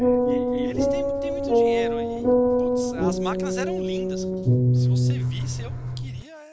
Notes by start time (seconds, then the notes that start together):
0.00 B3
0.76 C#4
1.49 A#3
2.24 B3
2.99 F#3
4.45 B2